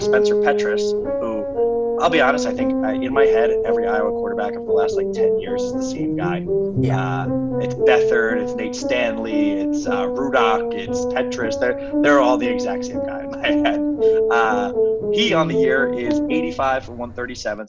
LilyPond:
\new Staff \with { instrumentName = "tuba" } { \time 4/4 \tempo 4 = 116 gis2 cis'4 ais4 | b4 c'4 a4 ais4~ | ais4 a8 g8 a8 b8 c'8 dis8 | f8 g8 c4 c'8 b8 a4 |
b4 cis'4 d'4 b4 | ais4 b4 cis'4 d'4 | b4 cis'4 d'4 a4 | b8 a8 gis8 e8 a8 b8 d'8 b8 | }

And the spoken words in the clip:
Spencer Petras, who I'll be honest. I think uh, in my head, every Iowa quarterback of the last like ten years is the same guy. Yeah. Uh, it's Beathard, it's Nate Stanley, it's uh, Rudock, it's Petras. They're they're all the exact same guy in my head. Uh, he on the year is 85 for 137.